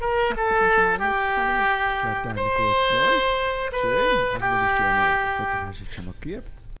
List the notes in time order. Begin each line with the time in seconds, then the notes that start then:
0.00 A#4
0.36 A4
0.98 G4
2.36 C5
3.72 B4
4.40 G4